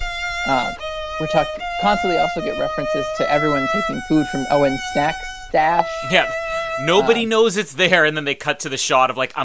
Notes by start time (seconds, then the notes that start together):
0.00 F5
0.79 D#5
1.59 F5
2.38 D#5
3.16 E5
3.93 F#5
5.56 E5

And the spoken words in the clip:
Um, we're talking constantly also get references to everyone taking food from Owen's snacks stash. Yeah, nobody Um, knows it's there, and then they cut to the shot of like a